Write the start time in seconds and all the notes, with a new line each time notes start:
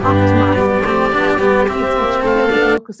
0.00 G2 B3 D4 G4
0.55 G3 G4 D5
0.85 A3 C4
1.11 B3 D4
1.38 G3 B3
1.68 C4 E5
1.95 A#3
2.21 A3 A4 F5
2.50 B3 D4